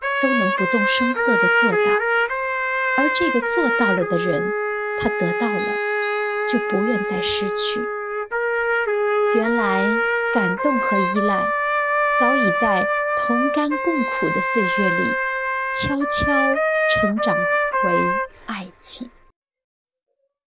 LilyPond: \new Staff \with { instrumentName = "trumpet" } { \time 4/4 \tempo 4 = 105 cis''4 c''4 ais'4 gis'8 ais'8 | c''2 ais'4 gis'4~ | gis'1~ | gis'2~ gis'8 ais'4 gis'8~ |
gis'8 ais'2 c''4 d''8~ | d''1 | c''1 | d''4 dis''4 d''4 c''4 | }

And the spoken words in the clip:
都能不动声色地做到，而这个做到了的人，他得到了，就不愿再失去。原来感动和依赖，早已在同甘共苦的岁月里，悄悄成长为爱情。